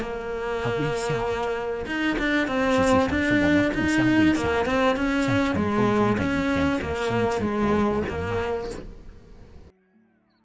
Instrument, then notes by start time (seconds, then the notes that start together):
cello
0.00 A#3
1.86 D#4
2.18 D4
2.47 C4
3.10 D4
3.74 D#4
4.36 A#3
4.65 C4
4.96 C#4
5.55 G#3
6.17 C#4
6.81 A#3
7.41 G#3
8.08 A#3